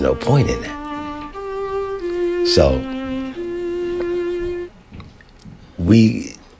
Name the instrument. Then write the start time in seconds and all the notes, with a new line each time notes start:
viola
0.00 A#3
0.65 D4
1.33 G4
1.99 F4
2.66 C4
3.35 F4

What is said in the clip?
no point in that. So we